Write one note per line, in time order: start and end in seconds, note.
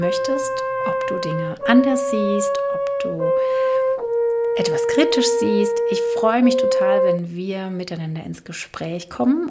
0.00 1.58 C5
1.59 3.19 C#5
3.19 3.99 C5
3.99 6.39 A#4
6.40 7.19 C5